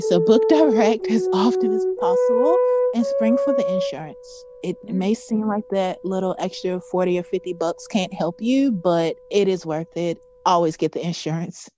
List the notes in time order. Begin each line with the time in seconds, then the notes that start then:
0.00 A4
0.99 F#4
1.97 B4
2.98 C#5
3.96 B4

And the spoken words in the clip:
So book direct as often as possible and spring for the insurance. It mm-hmm. may seem like that little extra 40 or 50 bucks can't help you, but it is worth it. Always get the insurance.